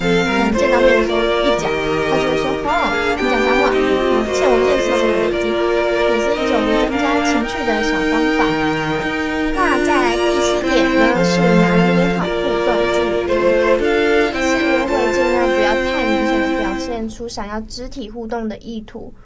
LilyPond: <<
  \new Staff \with { instrumentName = "violin" } { \time 4/4 \tempo 4 = 113 f''4 c''4 d''4 dis''4~ | dis''4 f''4 g''4 dis''4~ | dis''2 d''2 | dis''4 f''4 g''2~ |
g''2 ais''2 | g''4 f''2 d''4~ | d''4 c''4 f''4 g''4 | a''4 g''2. | }
  \new Staff \with { instrumentName = "violin" } { \time 4/4 a'8 ais'8 c''4 ais'2~ | ais'4. gis'8 g'2 | c''2 ais'2~ | ais'8 a'8 ais'2.~ |
ais'2. d''4 | c''2. ais'4~ | ais'4 c''4 a'4 c''4~ | c''1 | }
  \new Staff \with { instrumentName = "viola" } { \time 4/4 c'4 f'2 g'4~ | g'4 d'2 dis'8 f'8 | fis'4 f'2. | dis'4 d'4 dis'2~ |
dis'2 f'2 | e'4 a'2 f'4~ | f'2. e'4 | f'2 e'2 | }
  \new Staff \with { instrumentName = "cello" } { \time 4/4 f8 g8 a4 ais4 dis4~ | dis4 ais4 b4 c'4 | ais4 a4 ais2 | c'4 ais4 dis'2 |
dis4 dis'4 d'4 ais4 | c'4 f2 ais4~ | ais4 a4 d'4 c'8 ais8 | a8 ais8 c'2. | }
>>